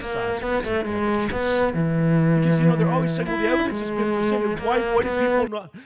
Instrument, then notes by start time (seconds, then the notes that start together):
cello
0.00 A#3
0.41 B3
0.64 A3
0.84 G#3
1.31 B3
1.73 E3
3.26 E4
3.69 G#3
4.58 A#3
5.03 B3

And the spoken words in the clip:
sides present evidence. Because, you know, they're always saying, well, the evidence has been presented. Why, why do people not,